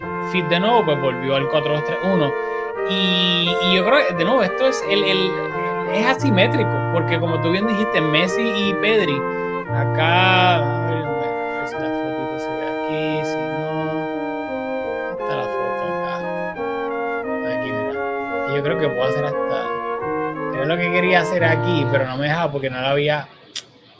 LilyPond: <<
  \new Staff \with { instrumentName = "trumpet" } { \time 4/4 \tempo 4 = 87 c''2 d''2 | dis''4 f''8 dis''8 d''4 c''4~ | c''4 ais'4. c''8 d''4 | dis''8 d''8 c''4 ais'2 |
f''4 g''2.~ | g''2 gis''2 | g''8 f''8 dis''4 f''4 dis''4 | cis''4 c''8 cis''16 dis''16 c''4 ais'4 | }
  \new Staff \with { instrumentName = "horn" } { \time 4/4 a'2 ais'2~ | ais'4 c''4. ais'4. | a'4 f'2 ais'4~ | ais'4 a'4 f'2 |
ais'1~ | ais'4 c''2. | ais'4. gis'4 cis''8 ais'8 c''8~ | c''8 ais'4 a'16 g'16 a'4 f'4 | }
  \new Staff \with { instrumentName = "trombone" } { \time 4/4 f'1 | g'4 f'4. g'16 gis'16 g'4 | f'8 dis'8 d'4. dis'8 f'4 | g'4 c'4 d'2~ |
d'4 dis'2.~ | dis'2 f'4. dis'8 | cis'4 dis'4 cis'4. c'8 | cis'8 f'8 fis'8 c'8 f'8 dis'8 d'4 | }
  \new Staff \with { instrumentName = "tuba" } { \time 4/4 f2 ais4 a4 | g4 a4 ais4 dis4 | f4 ais,2 ais8 a8 | g8 dis8 f4 ais,2 |
ais4 dis'2 dis4 | dis'8 d'8 c'8 ais8 gis8 g8 f4 | ais4 c'4 cis'8 ais8 g8 a8 | ais4 dis4 f4 ais,4 | }
>>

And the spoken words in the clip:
fit de nuevo, pues volvió al 4-2-3-1 y, y, yo creo que, de nuevo, esto es, el, el, es asimétrico, porque como tú bien dijiste, Messi y Pedri, acá, a ver, bueno, a ver si la fotito se ve aquí, si no, está la foto acá. Aquí, mira. Y yo creo que puedo hacer hasta, era lo que quería hacer aquí, pero no me dejaba porque no la había,